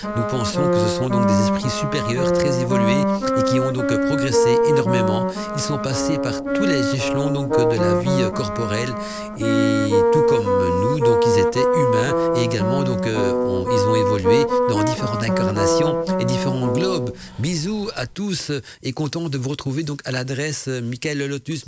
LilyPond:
\new Staff \with { instrumentName = "bassoon" } { \time 4/4 \tempo 4 = 112 gis4 f4 g4 gis4 | f4 g4 c'4 cis'4 | ais4 fis4 gis4 cis4 | cis'4 cis4 dis8 f8 fis8 gis8~ |
gis4. cis'4 ais4 b8~ | b8 ais4 b4 e4 fis8~ | fis8 b,4 b4 ais8 b8 dis'8 | gis8 fis8 e4 fis4 b,4 | }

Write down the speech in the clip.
Nous pensons que ce sont donc des esprits supérieurs très évolués et qui ont donc progressé énormément. Ils sont passés par tous les échelons donc de la vie corporelle et tout comme nous, donc ils étaient humains et également donc euh, ils ont évolué dans différentes incarnations et différents globes. Bisous à tous et content de vous retrouver donc à l'adresse Michael Lotus.